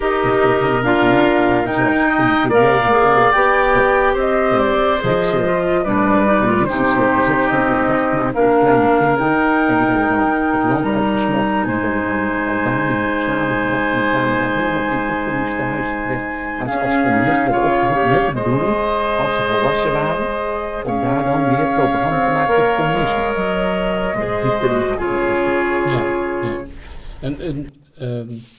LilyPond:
<<
  \new Staff \with { instrumentName = "flute" } { \time 4/4 \tempo 4 = 72 dis''4 f''4 g''4 f''4 | g''4 dis''8 d''8 dis''4 d''4 | c''4 dis''4 f''4 g''4~ | g''4 ais''4 gis''2~ |
gis''1 | f''2 dis''2~ | dis''4 f''2. | dis''2 cis''2 | }
  \new Staff \with { instrumentName = "oboe" } { \time 4/4 ais'2~ ais'8 dis''8 d''4~ | d''4 c''2 b'4 | g'2 ais'2~ | ais'2 c''2~ |
c''1 | gis'4 cis''4 c''2~ | c''4 cis''2.~ | cis''4 c''4 gis'2 | }
  \new Staff \with { instrumentName = "clarinet" } { \time 4/4 g'4 f'4 dis'4 ais'8 gis'8 | g'2 gis'8 f'8 d'8 dis'16 f'16 | dis'2 d'4 dis'4~ | dis'1~ |
dis'1 | cis'8 dis'8 f'8 g'8 gis'2~ | gis'2. ais'4~ | ais'4 gis'8 fis'8 f'2 | }
  \new Staff \with { instrumentName = "bassoon" } { \time 4/4 dis'4 d'4 dis'4 ais4 | b4 c'4 f4 g4 | c4 c'4 ais4 dis'4~ | dis'4 g4 gis2~ |
gis1 | cis'4 cis4 gis2~ | gis4 cis'4. c'8 ais8 gis8 | fis4 gis4 cis2 | }
>>